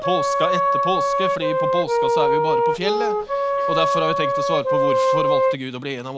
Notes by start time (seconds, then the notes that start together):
0.00 C#5
1.39 C5
1.85 A#4
2.78 G#4
3.26 C#5
4.63 C5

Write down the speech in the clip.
påska etter påske. fordi på påska så er vi jo bare på fjellet. Og Derfor har vi tenkt å svare på hvorfor valgte Gud å bli en av